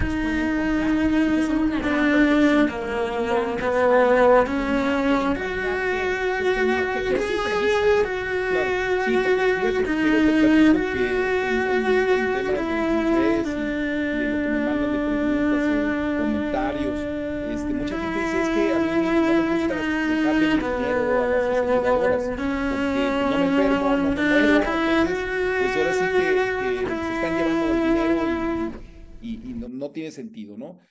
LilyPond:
\new Staff \with { instrumentName = "cello" } { \time 4/4 \tempo 4 = 67 dis'2 d'4 ais4 | b4 cis'4 fis'2 | gis'4 fis'2 dis'4 | fis'2 e'4 d'4~ |
d'1 | e'2 dis'4 b4~ | b4 cis'2 d'8 e'8 | fis'2 e'2 | }